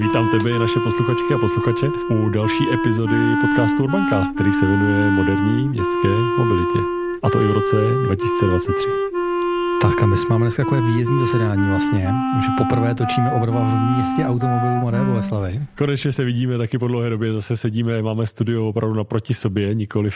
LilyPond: \new Staff \with { instrumentName = "clarinet" } { \time 4/4 \tempo 4 = 125 e'4 f'2.~ | f'4 e'4~ e'16 d'4.~ d'16 | cis'4 d'2. | f'2. g'4~ |
g'4 f'4 g'4 f'4~ | f'2 e'4 f'4 | d'4 c'2 b4 | c'2 b4 g4 | }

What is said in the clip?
Vítám tebe i naše posluchačky a posluchače u další epizody podcastu Urbancast, který se věnuje moderní městské mobilitě. A to i v roce 2023. Tak a my máme dneska takové výjezdní zasedání vlastně, že poprvé točíme obrva v městě automobilů Mladé Boleslavy. Konečně se vidíme taky po dlouhé době, zase sedíme, máme studio opravdu naproti sobě, nikoli